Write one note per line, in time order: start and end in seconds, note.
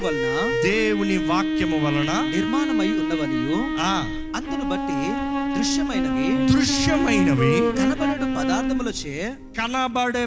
0.00 0.72 A#4
0.72 4.43 D#4
4.46 5.91 C#4
5.91 6.65 C4
6.67 7.37 C#4
7.37 7.74 A#3
7.74 7.93 C4
7.98 8.16 C#4
8.16 8.90 C4